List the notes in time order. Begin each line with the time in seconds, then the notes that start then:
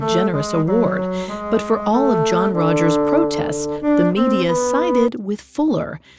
0.00 A3
0.32 G#3
0.66 F#3
1.27 G#3
1.92 A3
2.52 D3
3.81 D4
4.16 C4
4.46 B3